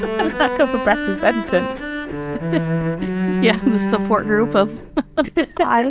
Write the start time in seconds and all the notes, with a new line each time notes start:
0.00 A3
0.31 B3
0.60 C4
0.89 D4
1.18 E4
1.47 C4
1.79 D4
2.11 D3
2.40 E3
2.98 F#3
3.58 G3
4.17 D3